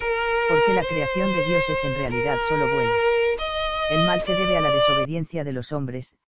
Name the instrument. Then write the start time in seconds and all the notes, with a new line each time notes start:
violin
0.00 A#4
0.80 C5
2.10 A#4
3.38 D#5
4.26 D5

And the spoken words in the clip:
Porque la creación de Dios es en realidad solo buena. El mal se debe a la desobediencia de los hombres,